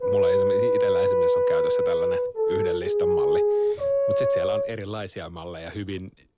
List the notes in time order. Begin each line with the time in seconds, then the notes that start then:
0.00 B4
2.35 A4
2.81 G#4
3.77 C#5